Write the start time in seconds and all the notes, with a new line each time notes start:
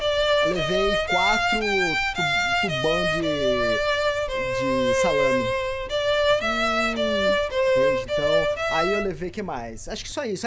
0.00 D5
0.55 D#5
1.07 F5
1.60 G5
2.15 F5
2.68 D#5
3.22 D5
4.28 C5
5.89 D5
6.41 E5
6.96 D5
7.50 C5
8.08 D5
8.56 E5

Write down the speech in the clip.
Levei quatro tubão de, de salame. Hum. Entende? Então, aí eu levei que mais? Acho que só isso.